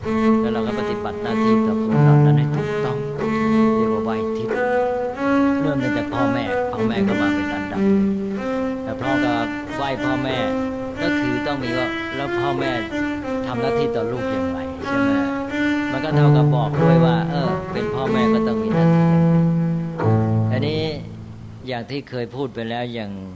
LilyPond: \new Staff \with { instrumentName = "double bass" } { \time 4/4 \tempo 4 = 93 a4 gis4 a4 d4 | gis4 a2 b4 | cis'4 d'8 cis'8 b8 a16 g16 d'4 | g4 c'4 d'4 dis'8 d'8 |
c'4 d'4 e'4 f'8 e'8 | d'8 c'8 ais4 c'4 cis'4 | d'4 d4 e4 fis8 gis8 | a4 e2 a,4 | }